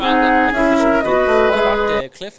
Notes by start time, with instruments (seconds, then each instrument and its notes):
0.00 bassoon C4, clarinet D#4, oboe G#4, flute F#5
0.51 bassoon C#4, clarinet E4, flute E5
0.78 oboe A#4
1.00 bassoon B3, clarinet F#4, oboe B4, flute D#5
1.26 bassoon A3
1.50 bassoon G#3, clarinet G#4, flute E5
1.79 flute D#5